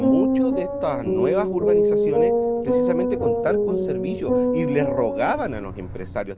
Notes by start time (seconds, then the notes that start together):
0.00 C4
0.50 C#4
1.05 F#3
1.59 G#3
2.12 A#3
2.66 B3
3.20 A#3
3.46 G#3
3.67 F#3
4.27 B3
4.78 C#4